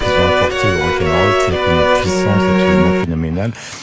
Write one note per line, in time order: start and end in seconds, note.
0.00 0.50 B3
0.00 3.04 F#4
0.00 0.50 B4
0.00 0.49 D5
0.49 1.52 A#3
0.49 0.76 C#5
0.49 1.00 F#5
0.79 1.00 B4
1.00 1.51 C#5
1.00 1.51 E5
1.51 2.03 B3
1.51 2.05 B4
1.51 2.02 D5
2.05 3.04 F#3
2.05 3.04 A#4
2.05 3.04 C#5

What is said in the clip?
qu'ils ont apporté au rock and roll, c'est-à-dire qu'une puissance absolument phénoménale.